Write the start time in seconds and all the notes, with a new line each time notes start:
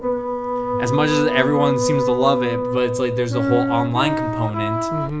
0.00 B3
3.29 C#4
3.93 D#4
4.52 E4